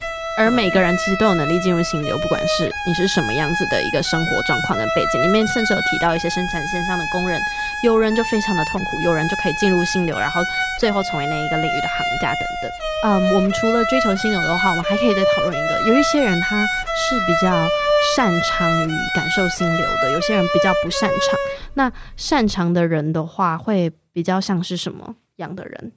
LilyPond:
\new Staff \with { instrumentName = "violin" } { \time 4/4 \tempo 4 = 89 e''2. dis''4 | gis''2 fis''4 e''4 | fis''4 gis''2. | a''4 gis''2 fis''4 |
f''2. dis''4 | e''4 fis''4 d''4 e''4 | fis''4 e''4 d''4 e''4 | fis''4 e''4 d''4 cis''4 | }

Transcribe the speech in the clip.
嗯而每个人其实都有能力进入心流，不管是你是什么样子的一个生活状况跟背景，里面甚至有提到一些生产线上的工人，有人就非常的痛苦，有人就可以进入心流，然后最后成为那一个领域的行家等等。嗯，我们除了追求心流的话，我们还可以再讨论一个，有一些人他是比较擅长于感受心流的，有些人比较不擅长。那擅长的人的话，会比较像是什么样的人？